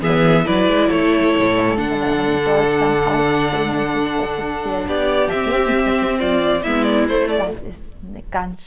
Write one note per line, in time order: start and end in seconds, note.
0.00 0.44 E3
0.00 0.45 B3
0.00 0.45 G#4
0.00 0.46 E5
0.45 0.67 F#3
0.45 1.76 E4
0.45 0.89 B4
0.45 0.90 D5
0.67 0.89 G#3
0.90 1.34 A3
0.90 4.86 A4
0.90 1.77 C#5
1.36 1.76 A2
1.76 4.85 D3
1.76 5.29 D4
1.76 4.86 F#5
4.86 5.30 B3
4.86 6.19 G4
4.86 5.29 D5
5.29 6.64 C4
5.29 6.65 C4
5.29 6.17 E5
6.19 6.62 F4
6.19 6.63 D5
6.62 7.08 G#3
6.62 7.09 B3
6.62 7.50 E4
6.62 6.83 E5
6.83 7.05 D5
7.08 7.52 A3
7.08 7.54 A3
7.08 7.29 C5
7.29 7.51 D5